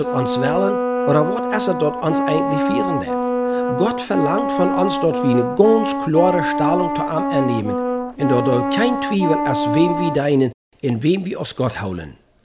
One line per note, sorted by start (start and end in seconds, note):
0.00 2.03 B3
2.04 3.03 C#4
3.03 4.05 B3
4.07 5.07 C#4
5.07 5.57 B3
5.57 6.08 C#4
6.10 7.11 D4
7.11 7.61 C#4
7.61 8.12 B3
8.14 9.16 C#4
9.16 10.17 D4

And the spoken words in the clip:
es uns wollen, oder was es dort uns eigentlich führen wird. Gott verlangt von uns dort wie eine ganz klare Stellung zu ihm ernehmen, und dort kein Zweifel ist, wem wir deinen, in wem wir aus Gott holen.